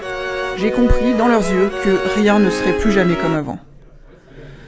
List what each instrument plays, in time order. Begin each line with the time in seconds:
0.00 cello A#3, viola F#4, violin C#5 F#5
0.57 cello B3, violin B4 D#5
1.12 cello A#3, viola G#4
1.42 cello G#3, violin E5
1.66 cello A#3, viola F#4, violin C#5 F#5
2.24 cello C4, viola D#4, violin G#4 G#5
2.80 cello C#4, viola E4, violin E5
3.09 viola F#4, violin A#4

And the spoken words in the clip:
J'ai compris dans leurs yeux que rien ne serait plus jamais comme avant.